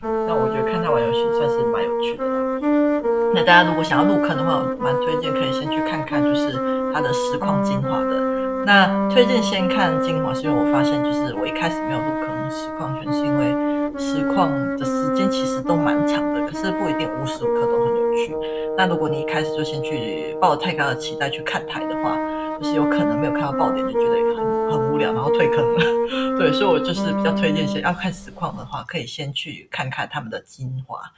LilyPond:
\new Staff \with { instrumentName = "bassoon" } { \time 4/4 \tempo 4 = 69 a4 ais4. c'8 d'8 ais8 | dis'8 d'8 c'8 b8 c'8 dis'8 d'8 c'8 | b8 g8 c'4 g4 c'4 | d'4 dis'2 d'4 |
cis'4 c'4 d'4 dis'4 | ais4 dis2.~ | dis4 dis'4 d'4 c'8 ais8 | a4 ais4 c'4 g4 | }